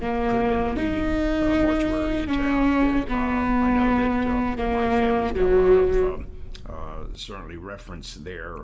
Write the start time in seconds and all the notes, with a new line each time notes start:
0.00 A#3
0.76 D#4
2.27 C#4
3.08 B3
4.57 A#3
5.34 F#3